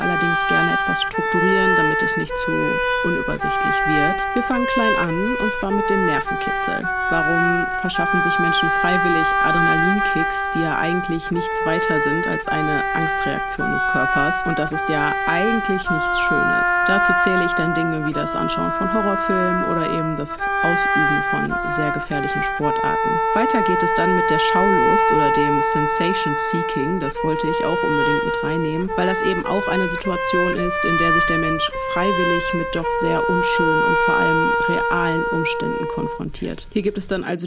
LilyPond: \new Staff \with { instrumentName = "oboe" } { \time 4/4 \tempo 4 = 53 g'4 a'4 b'4 g'4 | c''8 b'8 a'8 g'8 fis'4 g'4~ | g'2 a'4 g'4 | fis'4 g'4 f'2 |
e'2 g'4 f'8 g'8 | a'1 | ais'4. a'8 b'8 c''8 d''4 | c''4 ais'2. | }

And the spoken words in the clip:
allerdings gerne etwas strukturieren, damit es nicht zu unübersichtlich wird. Wir fangen klein an, und zwar mit dem Nervenkitzel. Warum verschaffen sich Menschen freiwillig Adrenalinkicks, die ja eigentlich nichts weiter sind als eine Angstreaktion des Körpers? Und das ist ja eigentlich nichts Schönes. Dazu zähle ich dann Dinge wie das Anschauen von Horrorfilmen oder eben das Ausüben von sehr gefährlichen Sportarten. Weiter geht es dann mit der Schaulust oder dem Sensation Seeking. Das wollte wollte ich auch unbedingt mit reinnehmen, weil das eben auch eine Situation ist, in der sich der Mensch freiwillig mit doch sehr unschönen und vor allem realen Umständen konfrontiert. Hier gibt es dann also